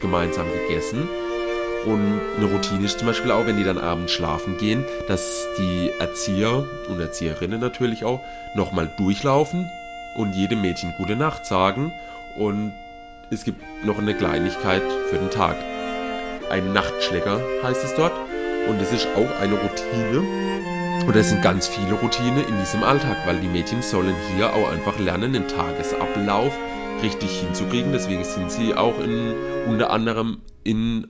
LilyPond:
<<
  \new Staff \with { instrumentName = "violin" } { \time 4/4 \tempo 4 = 64 c''4 d''4 e''4 f''4 | d''1 | f''1~ | f''2~ f''8 g''4.~ |
g''8 f''4 d''4 dis''4 f''8~ | f''4. ais''8 a''8 g''8 f''4 | g''4 gis''2 f''4~ | f''4 dis''2 cis''4 | }
  \new Staff \with { instrumentName = "violin" } { \time 4/4 g'8 a'8 ais'2 c''4 | ais'1~ | ais'1~ | ais'2.~ ais'8 dis''8~ |
dis''4. d''4 c''8. ais'16 a'8~ | a'8 d''8 c''8 ais'8 c''4 cis''4~ | cis''4 c''2 gis'4 | ais'2 gis'2 | }
  \new Staff \with { instrumentName = "viola" } { \time 4/4 dis'4 f'4 g'4 f'4~ | f'1 | d'1~ | d'2~ d'8 dis'8 f'8 g'8~ |
g'8 c'4 g'2 f'8 | dis'8 d'16 e'16 f'2. | dis'2. cis'4~ | cis'2 c'4 f'4 | }
  \new Staff \with { instrumentName = "cello" } { \time 4/4 c'4 ais4 a8 g8 a4 | ais1~ | ais1~ | ais2~ ais8 dis'8 d'8 c'8 |
ais8 a4 b4 c'4 d'8 | c'8 ais8 a8 g8 f4 ais4 | dis4 gis2 cis'8 c'8 | ais8 gis8 fis4 gis4 cis4 | }
>>